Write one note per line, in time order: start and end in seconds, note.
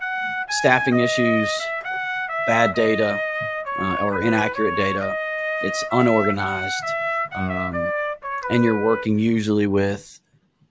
0.00 0.45 F#5
0.47 0.91 G#5
0.91 1.59 D#5
1.59 1.82 E5
1.84 2.28 F#5
2.28 2.74 E5
2.74 3.64 D#5
3.64 4.10 C#5
4.12 4.54 B4
4.54 4.99 C#5
5.00 5.89 D#5
5.89 6.35 E5
6.38 6.82 F#5
6.82 7.27 E5
7.31 7.49 F#5
7.49 7.71 E5
7.72 8.18 D5
8.22 8.42 C#5
8.42 9.10 B4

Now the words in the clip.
Staffing issues, bad data, uh, or inaccurate data. It's unorganized, um, and you're working usually with